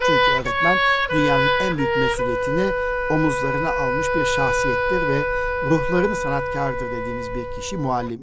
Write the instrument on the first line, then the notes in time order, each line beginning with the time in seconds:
oboe
0.00 B4
0.44 C#5
1.08 B4
1.77 A#4
2.17 B4